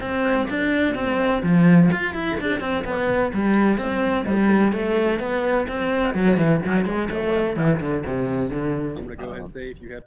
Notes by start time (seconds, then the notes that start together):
0.00 C4
0.49 D4
0.94 C4
1.42 F3
1.91 F4
2.14 E4
2.40 D4
2.60 C4
2.84 B3
3.33 G3
3.78 C4
4.26 G3
4.72 A3
5.19 B3
5.68 C4
6.14 F#3
6.37 E3
6.65 F#3
6.85 G#3
7.10 A3
7.56 E3
7.80 D3
8.06 C3
8.50 D3